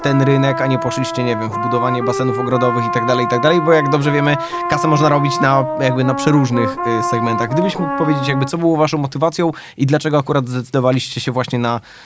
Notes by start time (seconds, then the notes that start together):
0.00 E4
1.51 F4
2.00 G4
2.51 F4
4.04 E4
4.51 F4
5.49 D#4
5.99 C#4
6.51 C4
6.76 F4
7.48 D#4
7.77 C#4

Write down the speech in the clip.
ten rynek, a nie poszliście, nie wiem, w budowanie basenów ogrodowych i tak dalej, i tak dalej, bo jak dobrze wiemy, kasę można robić na jakby na przeróżnych segmentach. Gdybyś mógł powiedzieć jakby, co było waszą motywacją i dlaczego akurat zdecydowaliście się właśnie na,